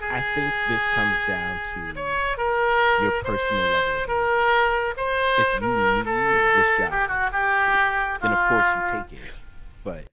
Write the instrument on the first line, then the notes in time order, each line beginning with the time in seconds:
oboe
0.00 G#4
1.95 C#5
2.37 A#4
3.24 C5
4.07 A#4
4.97 C5
5.61 A#4
6.05 A4
6.90 G4
7.08 F#4
7.32 G4
8.21 F4